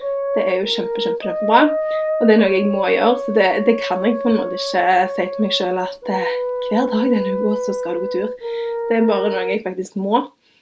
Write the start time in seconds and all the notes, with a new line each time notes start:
0.00 C#5
0.62 A#4
1.21 D#5
2.38 C#5
6.02 B4
8.41 A#4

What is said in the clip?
det er jo kjempe, kjempe, kjempebra. Og det er noe jeg må gjøre, så det, det kan jeg på en måte ikke si til meg sjøl at eh, hver dag denne uka så skal du gå tur. Det er bare noe jeg faktisk må,